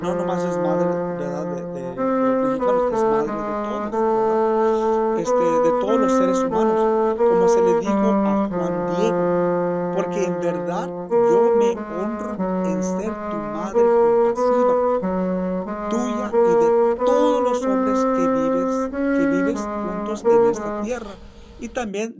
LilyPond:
\new Staff \with { instrumentName = "bassoon" } { \time 4/4 \tempo 4 = 92 f2. c'4 | b8 a8 gis4 a2 | b4 c'4 a4 ais4 | g4 f2.~ |
f4 ais4 gis4 fis4 | gis4 ais4 b4 fis4 | gis4 ais4 b4 c'4~ | c'4 cis'4 gis4 ais8 gis8 | }